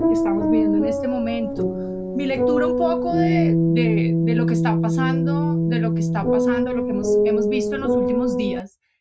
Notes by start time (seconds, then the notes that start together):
0.00 E4
0.40 D#4
0.79 C#4
1.57 F#3
2.36 B3
3.09 E3
6.24 B3
7.02 G#3
7.84 B3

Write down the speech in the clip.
que estamos viviendo en este momento. Mi lectura un poco de, de, de, lo que está pasando, de lo que está pasando, lo que hemos, hemos visto en los últimos días,